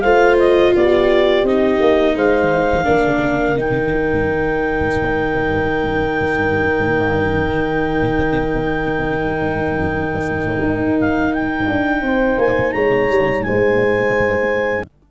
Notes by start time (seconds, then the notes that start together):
0.00 A3 F4 C5 F5
0.38 D#5
0.75 B3 G4 D5
1.43 C4 D#4 D#5
1.80 A#3
2.15 G#3 C5 F5
2.84 A#3 D4 A#4
3.55 D#3 D#4 G5
10.61 D#4
11.00 F5
11.33 G5
11.67 D4
12.01 C4 C5
12.37 A#3 G#5
12.72 G#3 C#5 A#5
13.09 G3
13.42 G#3 C5 G#5